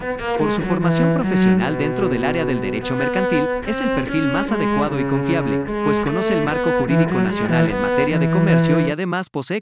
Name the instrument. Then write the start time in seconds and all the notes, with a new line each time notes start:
cello
0.00 B3
0.19 A#3
0.39 G#3
0.63 F#3
0.80 E3
1.23 F#3
1.61 B2
2.81 B3
3.65 C4
4.08 C#4
4.48 G#3
4.86 C#3
5.66 G#3
6.08 A3
6.49 B3
6.88 E3
7.09 F#3
7.29 G#3
7.49 E3
7.69 B3
8.10 E3